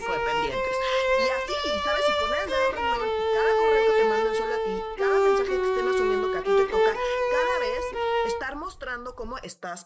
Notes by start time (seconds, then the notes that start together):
0.00 A#4
0.50 C5
1.47 D5
2.48 C5
2.75 A#4
2.99 A4
4.96 G4
5.47 F#4
6.44 G4
6.71 A4
6.94 B4
7.92 A#4